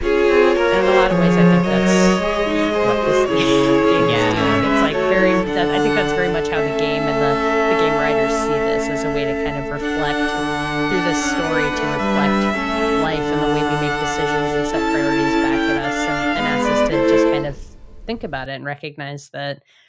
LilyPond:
<<
  \new Staff \with { instrumentName = "violin" } { \time 4/4 \tempo 4 = 110 cis''2. dis''4~ | dis''2 cis''2 | e''4 cis''4 fis''2 | e''1~ |
e''2 fis''2~ | fis''2 e''2 | fis''2. a''4~ | a''8 g''8 f''4. d''8 c''4 | }
  \new Staff \with { instrumentName = "violin" } { \time 4/4 gis'4 ais'8 c''8 cis''2~ | cis''4 c''4 gis'2 | cis''8 b'8 a'2.~ | a'1~ |
a'1~ | a'4 b'2 a'4~ | a'1~ | a'2 b'4 a'4 | }
  \new Staff \with { instrumentName = "viola" } { \time 4/4 f'4. fis'8 gis'4 ais'4 | gis'8 dis'8 gis'8 fis'8 e'4. dis'8 | cis'4 fis'8 e'8 d'2 | cis'1~ |
cis'2 d'2~ | d'2. cis'4 | d'2. e'4~ | e'4 d'4 b4 e'4 | }
  \new Staff \with { instrumentName = "cello" } { \time 4/4 cis'8 c'8 ais4 f4 fis4 | gis2 cis4 cis'8 b8 | a8 gis8 a8 fis8 d2 | a1~ |
a2 d'4 d4 | d'8 cis'8 b8 a8 g4 a4 | d2 d'4 cis'4~ | cis'4 d'4 gis4 a4 | }
>>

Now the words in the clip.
And in a lot of ways, I think that's what this game, game Yeah. is doing. It's like very, that, I think that's very much how the game and the, the game writers see this as a way to kind of reflect through this story to reflect life and the way we make decisions and set priorities back at us and, and ask us to just kind of think about it and recognize that